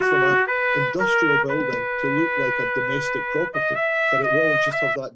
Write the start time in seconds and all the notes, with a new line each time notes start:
0.00 F#4
0.47 B4
0.99 A#4
1.48 B4
3.53 D#5
3.75 E5
4.23 D#5
4.72 E5